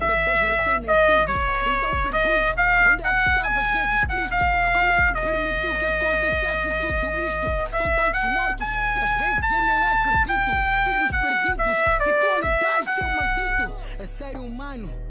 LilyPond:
\new Staff \with { instrumentName = "trumpet" } { \time 4/4 \tempo 4 = 140 e''2 dis''4 cis''4~ | cis''4 dis''4 f''4 fis''4 | gis''4. fis''8 f''2 | dis''1~ |
dis''2 e''4 fis''4 | gis''2 a''2 | g''2 fis''4 e''4 | d''4 e''4 fis''2 | }